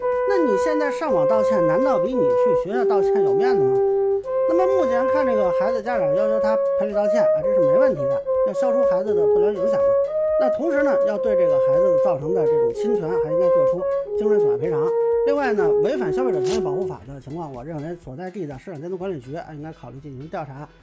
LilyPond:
\new Staff \with { instrumentName = "horn" } { \time 4/4 \tempo 4 = 113 b'2 c''2 | b'4 g'2. | c''2. cis''4~ | cis''4 dis''4 c''4 cis''8 c''8 |
cis''4 gis'4 cis''4 dis''4 | cis''4 c''2 ais'4 | gis'8 ais'8 c''4 cis''8 gis'4 ais'8~ | ais'4 gis'4 fis'2 | }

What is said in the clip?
那你现在上网道歉，难道比你去学校道歉有面子吗？那么目前看，这个孩子家长要求他赔礼道歉啊，这是没问题的，要消除孩子的不良影响嘛。那同时呢，要对这个孩子造成的这种侵权，还应该做出精神损害赔偿。另外呢，违反消费者权益保护法的情况，我认为所在地的市场监督管理局啊，应该考虑进行调查。